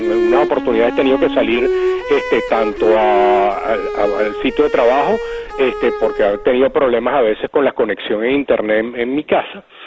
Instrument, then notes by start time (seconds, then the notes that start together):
viola
0.00 F4
0.51 C#4
1.51 F#4
2.00 B4
2.49 G#4
2.77 F4
2.98 F#4
3.51 G#4
4.48 A#4
5.49 G#4